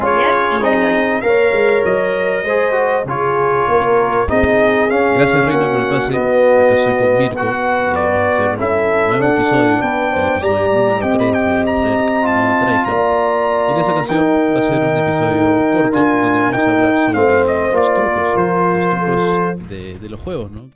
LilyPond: <<
  \new Staff \with { instrumentName = "trumpet" } { \time 4/4 \tempo 4 = 98 cis''4 dis''4 f''4 dis''4~ | dis''4 cis''2 dis''4 | f''4 fis''4 dis''2 | fis''4 d''4 e''4 fis''4 |
g''4 ais''4 g''16 b''16 g''8 ais''4 | a''4 ais''2 g''4~ | g''2 gis''4 g''4 | f''8 dis''8 d''4 c''2 | }
  \new Staff \with { instrumentName = "horn" } { \time 4/4 gis'2 cis''2 | c''4 gis'4 ais'4 gis'4~ | gis'4 fis'2. | b'2 a'2 |
b'8 c''8 d''4 dis''2~ | dis''4 d''2 ais'4~ | ais'1 | c''4. ais'4. a'4 | }
  \new Staff \with { instrumentName = "trombone" } { \time 4/4 f'4 dis'4 ais'2 | gis'8 fis'8 f'2 dis'4 | cis'2 b2 | fis'2 e'4 d'4~ |
d'4 g'2. | f'2. dis'4~ | dis'2 f'4 dis'4 | c'4 f'2. | }
  \new Staff \with { instrumentName = "tuba" } { \time 4/4 cis'4 c'4 ais8 gis8 fis4 | gis4 cis4 ais4 c'4 | cis'4 ais4 b2~ | b2 cis'4 d'4 |
b4 g4 c'2~ | c'4 ais2 dis'4 | dis4 dis'4 d'4 dis'4 | a4 ais4 f2 | }
>>